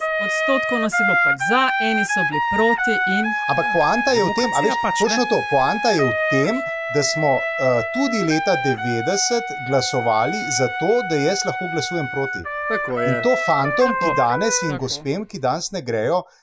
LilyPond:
\new Staff \with { instrumentName = "trumpet" } { \time 4/4 \tempo 4 = 130 dis''2 f''4 g''4~ | g''8 gis''8 ais''4 fis''4 gis''4~ | gis''4 ais''2 gis''4~ | gis''4 dis''4 e''2~ |
e''2 g''4 fis''4~ | fis''1~ | fis''2. d''4 | e''4. d''8 c''4 b'4 | }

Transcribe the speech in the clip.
odstotkov nas je bilo pač za, eni so bili proti. In... Ampak poanta je v tem, veš, pač, točno to. Poanta je v tem, da smo uh, tudi leta 90 glasovali za to, da jaz lahko glasujem proti. In to fantom, Tako. ki danes in Tako. gospem, ki danes ne grejo,